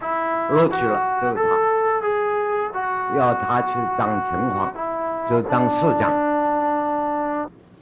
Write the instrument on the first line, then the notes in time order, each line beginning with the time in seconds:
trombone
0.01 E4
0.71 F#4
1.35 A4
2.02 G#4
2.73 F#4
4.74 E4
5.48 D4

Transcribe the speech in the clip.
录取了，就是他。要他去当城隍，就当市长。